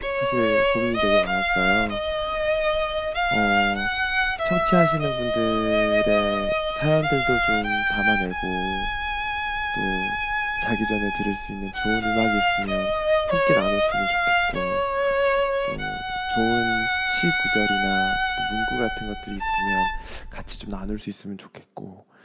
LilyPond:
\new Staff \with { instrumentName = "violin" } { \time 4/4 \tempo 4 = 96 cis''4. dis''8 f''4 dis''4~ | dis''4 f''4 fis''4 e''4 | dis''2.~ dis''16 f''8.~ | f''16 g''4 gis''2~ gis''8.~ |
gis''2~ gis''8. fis''8 f''8.~ | f''16 dis''4 cis''8 dis''8 f''4 cis''8.~ | cis''4~ cis''16 fis''2~ fis''8.~ | fis''2. a''4 | }